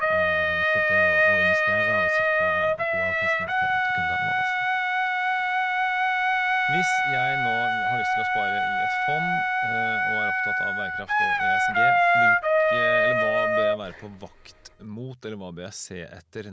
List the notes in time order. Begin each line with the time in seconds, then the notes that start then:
0.00 D#5
2.78 E5
3.47 F#5
11.08 G#5
11.39 F#5
11.74 F5
12.42 D#5